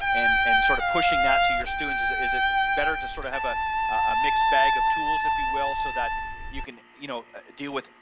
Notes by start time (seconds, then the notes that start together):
0.00 G5
0.79 F5
1.65 G5
3.31 A5